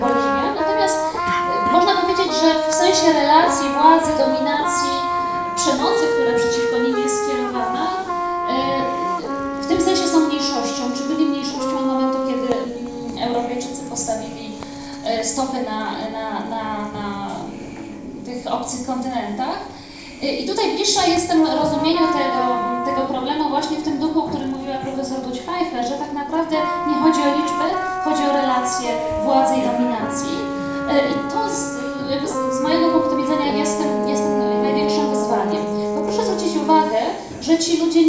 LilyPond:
\new Staff \with { instrumentName = "trombone" } { \time 4/4 \tempo 4 = 52 cis'8 dis'8 f'4 dis'4 cis'8 dis'8 | f'4 ais'4 gis'8 fis'8 f'4 | cis'2 c'4 cis'4~ | cis'1~ |
cis'2~ cis'8 dis'8 f'4 | fis'2. f'4 | fis'4 dis'4 cis'2 | c'4 gis2. | }